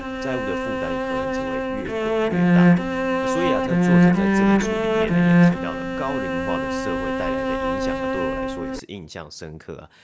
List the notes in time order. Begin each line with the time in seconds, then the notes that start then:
0.00 C4
1.87 A3
2.31 F3
2.77 C4
3.70 F3
4.14 G3
4.62 A3
5.09 F3
5.53 C4